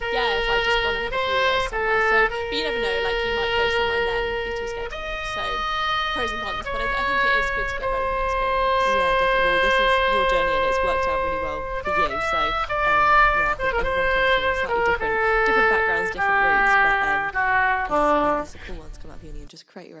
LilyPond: \new Staff \with { instrumentName = "oboe" } { \time 4/4 \tempo 4 = 104 ais'2 c''4 a'4 | ais'1~ | ais'8 dis''2. cis''8~ | cis''4. c''2~ c''8~ |
c''1~ | c''8 d''8 e''4 d''4. c''16 ais'16 | c''4. ais'8 a'2 | g'2 fis'4 d'4 | }